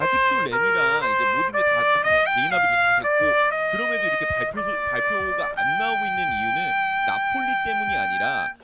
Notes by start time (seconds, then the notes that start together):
0.00 C5
0.51 A#4
1.01 C5
1.53 D5
2.03 D#5
2.26 G5
2.51 F5
3.03 D5
3.51 D#5
4.55 D5
5.56 G5